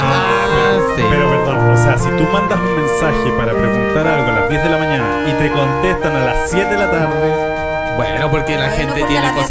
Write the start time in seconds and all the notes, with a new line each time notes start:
0.00 A#3 C#4 C5 C#5
0.24 F4 A#4
0.48 D#3 F#4 C5
0.74 C4 C#5
0.88 D#5
0.98 F3 F4 A4 C5
1.24 D#4
1.49 A#2 D4 F4 A#4
1.98 F3 F4 A4 C5
2.49 A#3 A#4 D5
3.02 A3
3.49 G3 G4 D#5
4.00 A#3 D4 F5
4.49 D#4 G5
4.98 D4 F4 G#5
5.23 D#4
5.50 F4
5.99 D#4 G5
6.50 A#3 D4 F5
6.99 D#3 D#4 G5
8.51 D#4
8.75 G#5
8.99 D4 F4 A#5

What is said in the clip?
Ah, pero, sí. pero perdón, o sea, si tú mandas un mensaje para preguntar algo a las 10 de la mañana y te contestan a las 7 de la tarde, bueno, porque la bueno, gente porque a tiene las 10 cosas